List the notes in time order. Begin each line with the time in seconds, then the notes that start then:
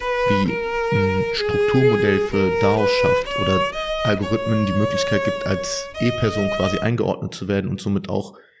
0.00 B4
0.47 A#4
1.37 G#4
2.31 A#4
2.77 B4
3.25 C#5
3.72 D#5
4.22 C#5
5.94 D#5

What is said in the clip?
wie ein Strukturmodell für DAOs schafft oder Algorithmen die Möglichkeit gibt, als E-Person quasi eingeordnet zu werden und somit auch